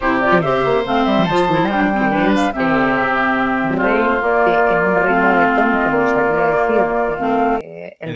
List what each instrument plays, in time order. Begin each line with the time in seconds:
0.00 bassoon C3, clarinet E4, oboe G4, flute C5
0.20 clarinet F4, flute D5
0.41 bassoon C4, clarinet G4, oboe C5, flute E5
0.65 bassoon A#3
0.85 bassoon A3, clarinet C4, flute F5
1.04 bassoon G3, flute E5
1.25 bassoon F3, clarinet F4, flute A5
1.50 clarinet E4
1.67 bassoon G3, clarinet D4, flute G5
1.93 clarinet C4
2.10 clarinet D4, oboe B4
2.35 flute F5
2.52 bassoon C3, clarinet C4, oboe G4, flute E5
3.76 bassoon A3, oboe F4, flute C5
4.19 clarinet A#3, bassoon A#3, flute D5
5.05 bassoon A3, clarinet C4, flute F5
5.71 flute D#5
5.90 bassoon A#3, flute D5
6.32 clarinet A#3
7.17 bassoon A3, clarinet C4, flute F5